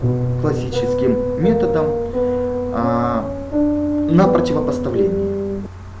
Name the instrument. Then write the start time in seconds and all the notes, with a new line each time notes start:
tuba
0.01 B2
0.72 B3
1.42 A#3
2.13 B3
2.81 C#4
3.51 D4
4.24 B3
4.93 G3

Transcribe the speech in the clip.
классическим методом а, на противопоставление.